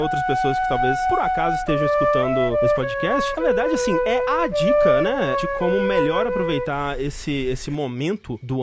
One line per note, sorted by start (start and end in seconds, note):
0.00 1.67 F#5
1.67 2.22 D5
2.22 2.50 E5
2.50 2.78 D5
2.80 3.36 C#5
3.38 4.50 B4
4.51 5.03 D5
5.03 5.59 C#5
5.59 6.71 B4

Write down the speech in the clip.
outras pessoas que talvez por acaso estejam escutando esse podcast. Na verdade, assim, é a dica, né, de como melhor aproveitar esse esse momento do